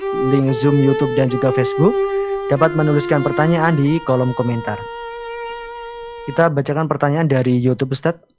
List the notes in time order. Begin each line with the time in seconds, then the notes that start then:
0.00 G4
0.46 A4
1.28 G4
2.56 F4
3.86 A#4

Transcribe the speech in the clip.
link Zoom, YouTube dan juga Facebook dapat menuliskan pertanyaan di kolom komentar. Kita bacakan pertanyaan dari YouTube Ustaz.